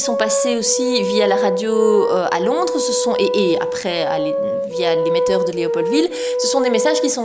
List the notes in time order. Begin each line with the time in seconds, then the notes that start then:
0.00 C#5
0.58 B4
1.66 A#4
2.21 B4
3.88 C#5
4.69 B4
5.52 A#4
6.08 B4